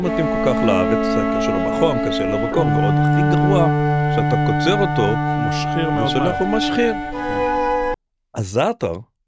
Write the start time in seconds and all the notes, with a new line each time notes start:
0.00 A3 C#4 A4 E5
2.53 D3 D4 F#5
6.29 D4
7.11 B3 B4 G#5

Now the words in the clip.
מתאים כל כך לארץ, קשה לו בחום, קשה לו בקור, ועוד הכי גרוע, שאתה קוצר אותו, הוא משחיר מאוד ושולח הוא משחיר. כן. הזעתר,